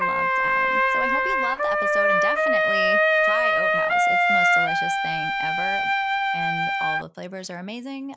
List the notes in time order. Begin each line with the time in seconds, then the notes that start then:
0.00 C5
1.58 D5
2.36 D#5
3.89 F5
4.67 G5